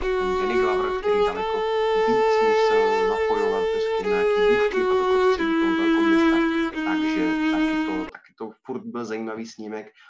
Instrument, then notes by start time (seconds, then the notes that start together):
violin
0.02 F#4
1.02 G#4
1.35 A4
4.03 G#4
4.73 F#4
5.38 E4
6.73 D#4